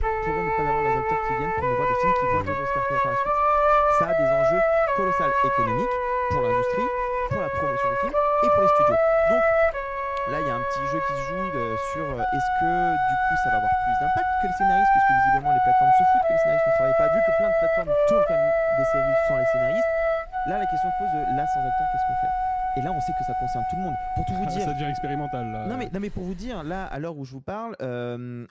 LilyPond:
\new Staff \with { instrumentName = "flute" } { \time 4/4 \tempo 4 = 74 a'2 b'4 cis''4 | d''4 e''4 cis''4 b'4~ | b'4 cis''4 d''4 e''4 | cis''2. fis''4~ |
fis''2 g''4 fis''4 | e''2 d''8 e''4.~ | e''4 fis''2.~ | fis''1 | }